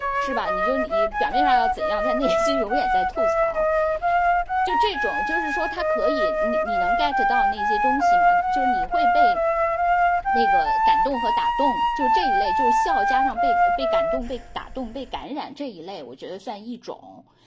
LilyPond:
\new Staff \with { instrumentName = "flute" } { \time 4/4 \tempo 4 = 135 cis''4 dis''4 e''8 gis''8 fis''4 | dis''4 e''4 fis''4 e''4 | dis''4 f''4 fis''8 ais''8 gis''4~ | gis''4 dis''2 f''4 |
g''4 gis''4 f''4 fis''4 | f''4 e''4 f''4 g''4 | a''4 ais''2 a''8 g''8 | a''4 g''4 f''4 e''4 | }